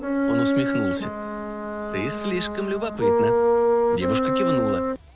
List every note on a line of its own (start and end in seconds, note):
0.00 1.00 C#4
1.00 2.99 G#3
2.99 3.99 A#3
4.00 4.96 C4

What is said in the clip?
Он усмехнулся. «Ты слишком любопытна». Девушка кивнула.